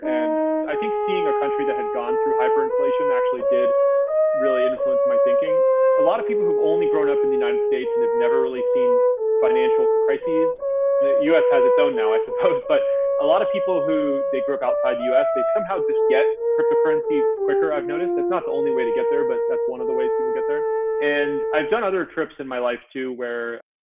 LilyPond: \new Staff \with { instrumentName = "horn" } { \time 4/4 \tempo 4 = 88 dis'4 gis'2 a'4 | b'4 cis''4 dis''4 cis''4 | c''4 gis'2~ gis'8 ais'8~ | ais'8 b'4 a'4. b'8 cis''8~ |
cis''8 b'4 a'8 b'8 cis''4.~ | cis''4. d''8 e''4 a'4 | ais'4 a'8 g'8 f'4 ais'4~ | ais'4 a'2. | }